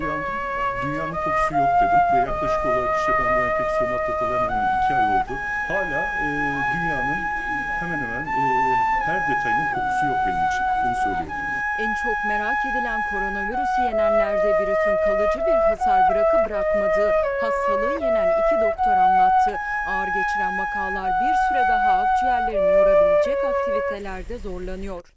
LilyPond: \new Staff \with { instrumentName = "flute" } { \time 4/4 \tempo 4 = 80 cis''4. dis''8 f''4 dis''4~ | dis''2 fis''4 gis''4~ | gis''2. a''4 | gis''4 fis''2 gis''4~ |
gis''2 fis''8 e''8 dis''4~ | dis''8 e''8 fis''8 e''8 dis''4 cis''4 | e''4 fis''4 gis''2 | fis''2 d''4 cis''4 | }